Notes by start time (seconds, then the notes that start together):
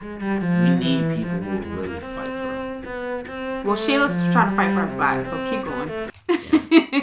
0.01 G#3
0.20 G3
0.41 F3
0.81 E3
1.24 F3
1.42 G3
1.63 G#3
1.86 A#3
2.01 C4
2.85 B3
3.27 C4
3.65 A3
4.07 F3
4.46 G3
4.86 C3
5.25 C4
5.68 B3
5.87 A3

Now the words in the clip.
We need people who will really fight for us. Well, Sheila's trying to fight for her spot, so keep going.